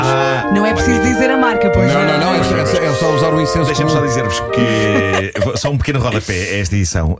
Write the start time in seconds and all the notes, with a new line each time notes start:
0.00 F4 G#4 C5 G#5
0.41 D4 F4 A#4
0.77 D#4 G4 G5
1.13 A#4 D#5
1.51 A#3 D5 F5
1.89 G#4
2.24 C4 G4 C5 D#5
2.64 A#3
3.00 A3 F4
3.75 A#3 A#4 D5
4.47 G3 G4 D#5